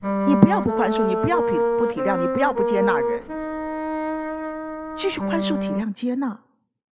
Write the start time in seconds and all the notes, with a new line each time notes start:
0.02 G3
0.66 A3
1.29 A#3
1.95 C4
2.54 A#3
3.28 D#4
5.18 G3